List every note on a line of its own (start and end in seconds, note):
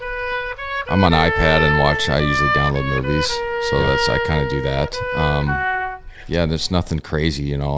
0.00 0.54 B4
0.57 0.84 C#5
0.86 1.09 B4
1.09 2.17 A4
2.18 2.72 D5
2.74 3.01 C#5
3.02 3.28 B4
3.28 4.90 A#4
4.92 5.46 B4
5.46 6.00 F#4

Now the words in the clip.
I'm on iPad and watch. I usually download movies, so that's I kind of do that. Um, yeah, there's nothing crazy, you know.